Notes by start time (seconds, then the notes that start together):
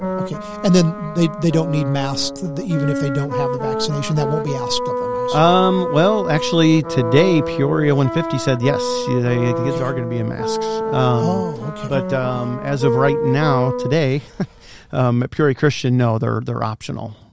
0.00 F#3
0.31 G#3
1.47 C#3
2.68 C#4
3.28 B3
3.58 A3
3.87 G#3
4.14 A3
4.44 B3
6.82 E3
8.02 E4
8.60 B3
9.24 E3
10.36 A3
11.60 G#3
11.91 F#3
12.19 G#3
12.79 A#3
13.37 B3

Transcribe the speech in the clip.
Okay. And then they, they don't need masks even if they don't have the vaccination. That won't be asked of them, I assume. Um, well, actually, today Peoria 150 said yes, they, the kids are going to be in masks. Um, oh, okay. But um, as of right now, today, um, at Peoria Christian, no, they're they're optional.